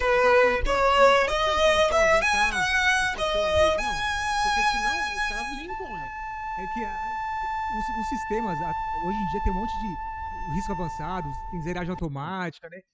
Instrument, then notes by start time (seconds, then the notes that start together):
violin
0.00 B4
0.65 C#5
1.27 D#5
1.91 E5
2.21 G#5
2.51 F#5
3.18 D#5
3.78 G#5
5.66 A5